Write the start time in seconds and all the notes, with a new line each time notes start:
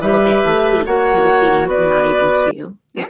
0.00 G3 G4 B4 E5
0.44 A3
0.84 A#3 F#4 C#5 F#5
1.67 B3 B4 D5